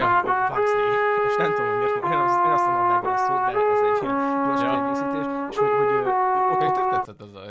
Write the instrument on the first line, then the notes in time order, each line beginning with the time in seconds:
trombone
0.00 F4
0.26 F#4
0.54 G#4
2.02 F4
3.04 F#4
3.54 G#4
4.02 C#4
5.56 G#4
6.05 F#4